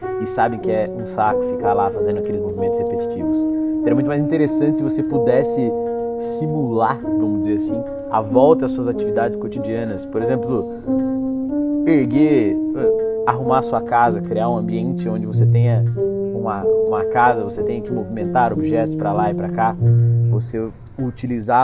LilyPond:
\new Staff \with { instrumentName = "tuba" } { \time 4/4 \tempo 4 = 94 fis'4 fis4 b8 ais8 gis4 | ais4 dis'4 d'4 dis'4 | ais2. dis'4 | cis'4 c'4 gis4 cis'4 |
ais4 c'4 d'4 dis'4 | a4 ais4 f2 | ais,4 g4 a4 ais8 gis8 | fis8 f8 dis4 f4 ais,4 | }